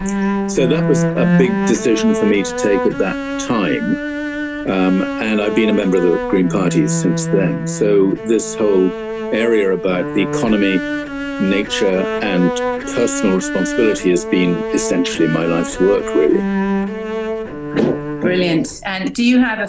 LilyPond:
\new Staff \with { instrumentName = "cello" } { \time 4/4 \tempo 4 = 103 g4 e4 f8 g8 a4 | b4 cis'4 d'2 | cis'4 a4 b4 e4~ | e2 a2~ |
a4 d4 d'4 cis'4 | b8 a8 b4 cis'4 d'4 | a2 d'8 cis'8 b8 a8 | g4 a4 d2 | }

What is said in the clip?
So that was a big decision for me to take at that time. Um, and I've been a member of the Green Party since then. So this whole area about the economy, nature, and personal responsibility has been essentially my life's work, really. Brilliant. And do you have a